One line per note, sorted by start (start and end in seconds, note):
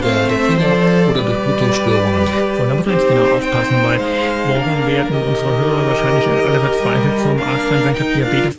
0.00 0.56 A3
0.00 0.59 C4
0.00 1.13 C5
0.00 0.29 F5
0.29 0.57 E5
0.56 1.13 F3
0.56 1.15 A4
0.56 2.86 D5
1.15 2.85 G3
1.15 2.85 G4
1.15 2.83 B4
2.83 3.98 C4
2.83 4.55 D#4
2.83 3.40 G4
2.83 3.41 C5
3.41 4.54 C5
3.41 3.97 G5
3.98 4.54 G#3
3.98 5.11 F5
4.54 5.12 A#3
4.54 5.12 D4
4.54 8.51 A#4
5.11 6.79 D#3
5.11 7.38 G4
5.11 7.37 D#5
6.79 7.36 G3
7.37 7.97 A#3
7.37 7.94 D4
7.37 7.93 F5
7.93 8.22 D#4
7.93 8.21 G5
8.22 8.50 D4
8.22 8.52 F4
8.22 8.50 F5